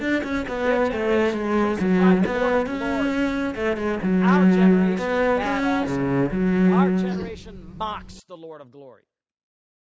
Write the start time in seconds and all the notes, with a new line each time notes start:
0.00 D4
0.23 C#4
0.48 B3
0.92 A3
1.33 G#3
1.79 F#3
2.26 B3
2.66 C#4
3.55 A3
3.76 G#3
4.02 F#3
4.97 B3
5.43 C#4
5.86 C#3
6.31 F#3